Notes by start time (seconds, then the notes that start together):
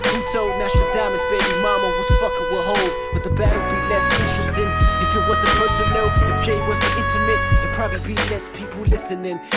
0.00 B4
3.52 C#5
4.52 D#5
6.47 C#5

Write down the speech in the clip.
Who told Nostradamus baby mama was fucking with Hove? Would the battle be less interesting if it wasn't personal? If Jay wasn't intimate, it'd probably be less people listening.